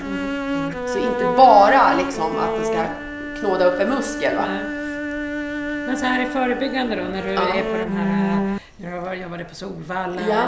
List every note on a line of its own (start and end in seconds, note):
0.00 0.71 C#4
0.72 1.44 B3
1.44 2.13 C#4
2.13 2.84 A3
2.85 7.14 D4
7.14 7.50 A#3
7.52 7.87 A3
7.87 8.58 G3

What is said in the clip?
Mm. Mm. Så inte bara liksom att den ska knåda upp en muskel. Va? Nej. Men så här i förebyggande då, när du Ja. är på de här, när du jobbade på Solvalla Ja.